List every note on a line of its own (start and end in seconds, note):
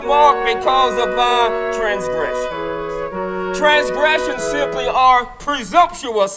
0.00 0.60 A#3
0.00 2.48 F#4
0.00 0.62 C#5
0.00 0.63 F#5
0.60 1.22 B3
0.60 1.24 B4
0.60 1.24 D#5
1.24 1.86 A#3
1.24 1.86 C#5
1.24 1.88 E5
1.86 2.48 B3
1.86 3.10 B4
1.86 2.50 D#5
2.49 3.11 E3
2.49 3.11 G#4
2.49 3.72 C#5
3.11 3.71 F#3
3.11 4.34 F#4
3.11 3.72 A#4
3.71 4.33 B3
3.71 4.95 B4
3.71 4.33 D#5
4.33 4.98 E3
4.33 4.97 G#4
4.33 4.95 E5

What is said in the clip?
mark because of my transgressions. Transgressions simply are presumptuous